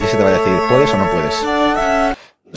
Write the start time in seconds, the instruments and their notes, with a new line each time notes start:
0.00 cello A3, horn A4, violin C#5, flute E5
1.41 cello D4, violin D5, flute F#5
1.75 cello C#4, violin E5